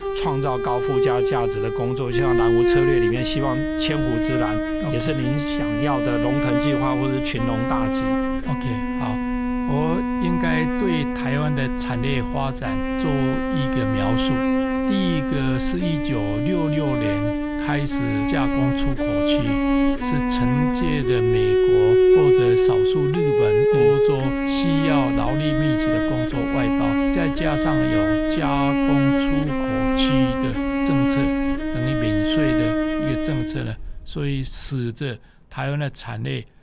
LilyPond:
\new Staff \with { instrumentName = "viola" } { \time 4/4 \tempo 4 = 57 g'2 f'4 dis'4~ | dis'4 d'2 c'4 | b1 | c'2. d'4~ |
d'4 cis'4 d'8 cis'8 b4 | fis'2 gis'4 cis'4 | dis'4 cis'4 dis'4 cis'4 | c'4 cis'4 dis'2 | }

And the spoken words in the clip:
创造高附加价值的工作？就像蓝湖策略里面，希望千湖之蓝也是您想要的龙腾计划，或者是群龙大吉。OK，好。我应该对台湾的产业发展做一个描述。第一个是一九六六年开始加工出口区，是承接的美国或者少数日本、欧洲需要劳力密集的工作外包，再加上有加工出口区的政策，等于免税的一个政策呢，所以使得台湾的产业